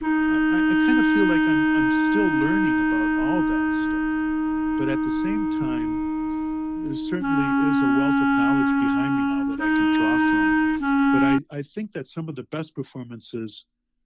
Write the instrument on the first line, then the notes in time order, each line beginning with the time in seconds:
clarinet
0.01 D#4
7.20 C#4
9.58 D#4
10.79 C#4